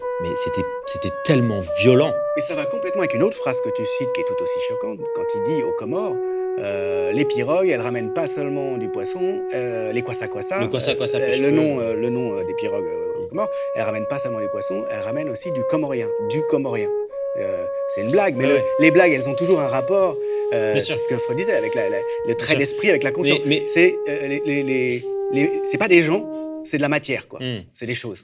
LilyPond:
\new Staff \with { instrumentName = "horn" } { \time 4/4 \tempo 4 = 72 b'4 cis''4 d''4 cis''4 | b'2 ais'4 fis'4 | gis'4 fis'2.~ | fis'4 gis'4 ais'2 |
cis''2~ cis''8 c''8 ais'4 | gis'8 cis''4. c''4 cis''4 | gis'4 ais'2 gis'4~ | gis'2 g'4 dis'4 | }